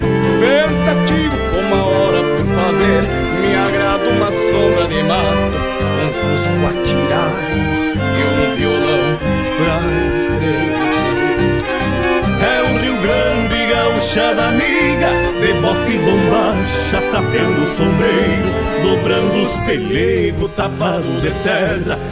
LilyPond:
<<
  \new Staff \with { instrumentName = "violin" } { \time 4/4 \tempo 4 = 98 a'4 d''4 e''4 d''4 | e''4 f''4 d''4 c''4 | d''4 dis''4 f''8. dis''16 d''4 | g''4 f''4 g''4 gis''4~ |
gis''4 g''8 gis''8 ais''4 gis''4 | g''4 f''2 g''4 | a''4 ais''8 a''4. g''4 | fis''4 e''2 d''4 | }
  \new Staff \with { instrumentName = "violin" } { \time 4/4 e'4 a'4. g'8 f'4 | g'4 f'4. g'8 a'4 | b'4 c''2 ais'4~ | ais'4 c''4 d''4 c''4 |
ais'2. c''8 d''8 | dis''2 d''4 dis''8 d''8 | c''4 d''4 a'4 b'4 | fis'4 b'4 a'2 | }
  \new Staff \with { instrumentName = "viola" } { \time 4/4 cis'4 d'4. cis'8 a4 | ais4 c'4 d'8 e'8 f'4 | g'2 f'2 | dis'4 c'4 f'4 dis'4 |
f'4 dis'4 f'4 dis'8 f'8 | g'8 dis'8 c''4 ais'2 | f'2 e'4 d'4~ | d'2 cis'4 fis'4 | }
  \new Staff \with { instrumentName = "cello" } { \time 4/4 g4 f4 a4 d4 | g4 a4 ais4 a4 | g4 c'8 ais8 a8 f8 c'4 | dis'4 a4 ais4 c'4 |
d'4 dis'4 d'4 c'4 | ais4 a4 ais4 dis'4 | f'4 ais8 d'8 c'4 b4 | a4 g4 a4 d4 | }
>>